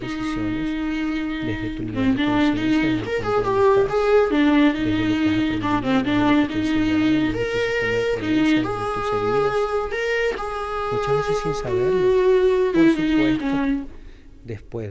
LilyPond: \new Staff \with { instrumentName = "viola" } { \time 4/4 \tempo 4 = 139 dis'1~ | dis'8 c'8 d'4 dis'4 ais'8 gis'8 | g'4 gis'4 d'4 dis'4~ | dis'4 d'8 c'8 d'4 dis'4~ |
dis'4 ais'2 dis'4 | gis'2. ais'4 | gis'2. fis'4~ | fis'4. e'8 dis'4 cis'4 | }